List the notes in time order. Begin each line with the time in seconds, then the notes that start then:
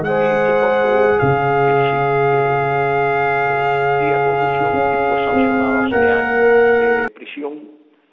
0.00 G#3 G#4 F#5
0.07 C5
1.18 C#3 C#5 F5
4.72 C#4
5.33 C4
5.90 A#3 A#4 F#5